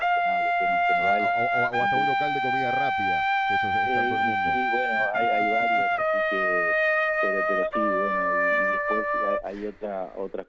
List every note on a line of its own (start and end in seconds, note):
0.00 1.71 F5
1.72 5.14 G5
5.14 5.98 F5
5.98 7.69 D#5
7.72 9.44 D5